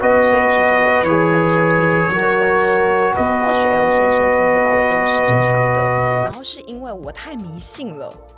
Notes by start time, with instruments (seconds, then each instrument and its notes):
0.00 tuba B3, trombone F#4, horn B4, trumpet D#5
1.02 tuba E3, trombone G#4, trumpet C#5
2.09 tuba F#3, trombone F#4, horn A#4
3.14 tuba B3, horn B4, trumpet D#5
5.28 tuba B2